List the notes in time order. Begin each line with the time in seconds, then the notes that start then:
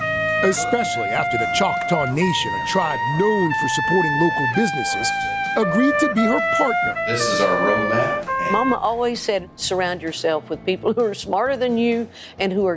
0.00 D#5
0.56 F5
2.20 A#5
3.49 A5
4.53 G5
5.61 D5
6.16 E5
6.66 F5
6.94 E5
7.19 D5
8.27 C5